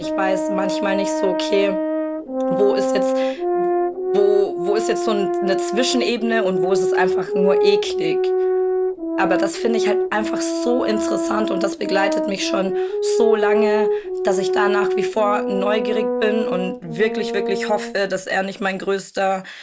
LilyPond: \new Staff \with { instrumentName = "horn" } { \time 4/4 \tempo 4 = 107 dis'1 | c'2 f'4 fis'4 | f'2. fis'4~ | fis'4 gis'4 fis'2 |
e'4 fis'4 e'2~ | e'4 dis'4 e'8 fis'8 gis'4~ | gis'4 fis'2 b4~ | b2 ais2 | }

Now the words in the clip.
ich weiß manchmal nicht so, okay, wo ist jetzt, wo, wo ist jetzt so eine Zwischenebene und wo ist es einfach nur eklig? Aber das finde ich halt einfach so interessant und das begleitet mich schon so lange, dass ich da nach wie vor neugierig bin und wirklich, wirklich hoffe, dass er nicht mein größter